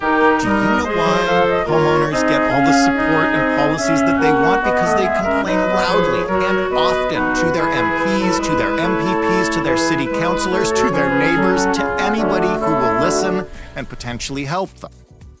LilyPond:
<<
  \new Staff \with { instrumentName = "flute" } { \time 4/4 \tempo 4 = 143 ais'4 dis''2 f''8 dis''8 | cis''4 dis''4 f''4 dis''4~ | dis''4 e''4 fis''4 dis''4 | e''4 dis''4 cis''2 |
dis''4 b'2.~ | b'4 cis''2 b'4~ | b'4 cis''4. b'8 a'4 | gis'4 fis'4 a'4 fis'4 | }
  \new Staff \with { instrumentName = "oboe" } { \time 4/4 g'4 ais'4 c''2 | ais'4 gis'2.~ | gis'2 fis'2 | gis'8 ais'8 b'2 ais'4 |
b'4 fis'4 gis'4. a'8 | b'4. a'4. gis'4 | b'4. a'8 gis'4. fis'8 | f'4 cis'8 d'8 e'4. d'8 | }
  \new Staff \with { instrumentName = "clarinet" } { \time 4/4 dis'2 gis'4 a'4 | f'4 dis'4 cis'4 dis'4~ | dis'4 cis'2 b4~ | b8 cis'8 dis'8 b8 gis'4 fis'4~ |
fis'4 dis'4 e'2~ | e'1~ | e'4. fis'8 cis'2~ | cis'8 b8 a2. | }
  \new Staff \with { instrumentName = "bassoon" } { \time 4/4 dis4 g4 gis8 fis8 f4 | ais4 c'4 cis'2 | c'4 cis'4 ais4 b8 a8 | gis4 fis4 f4 fis4 |
b4 b,4 e4. fis8 | gis4 a2 e4 | gis4 a4 f4 fis4 | cis4 d4 cis4 d4 | }
>>